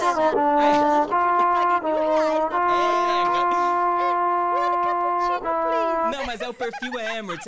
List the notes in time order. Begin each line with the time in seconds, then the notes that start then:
0.00 F4
0.15 D#4
0.35 D4
1.10 F4
1.82 D#4
2.52 F4
5.43 E4